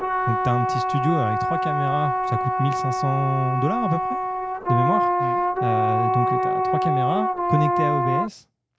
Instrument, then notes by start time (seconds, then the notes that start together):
trombone
0.00 F#4
4.64 F4
5.55 F#4
7.36 F4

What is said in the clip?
Donc, tu as un petit studio avec trois caméras. Ça coûte 1500 dollars à peu près, de mémoire. Mm. Euh, donc, tu as trois caméras connectées à OBS.